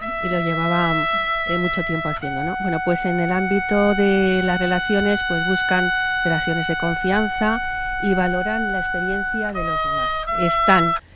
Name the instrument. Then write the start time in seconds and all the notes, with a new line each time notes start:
oboe
0.00 E5
2.21 F#5
9.54 D#5
10.26 E5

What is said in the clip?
y lo llevaba eh, mucho tiempo haciendo, ¿no? Bueno, pues en el ámbito de las relaciones, pues buscan relaciones de confianza y valoran la experiencia de los demás. Están